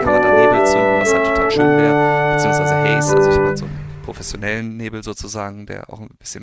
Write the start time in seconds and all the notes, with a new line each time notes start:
0.00 B3 D4 F#4 D5
0.29 A3
0.53 G3 B4 E5
1.03 A3 C#4 A4
1.54 D3 D4 F#5
3.05 G3 G4 B4